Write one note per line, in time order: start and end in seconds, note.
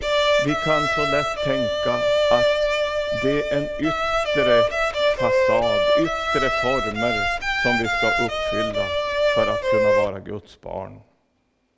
0.01 0.46 D5
0.47 1.36 E5
1.36 3.82 D5
3.83 4.25 E5
4.25 4.69 D5
4.70 4.93 E5
4.94 5.16 D5
5.16 5.61 C5
5.62 6.04 D5
6.04 6.94 E5
6.94 7.39 F5
7.41 7.84 G5
7.84 8.28 F5
8.28 8.73 D#5
8.73 9.62 D5
9.62 10.06 C5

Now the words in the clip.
vi kan så lätt tänka att det är en yttre fasad, yttre former som vi ska uppfylla för att kunna vara Guds barn.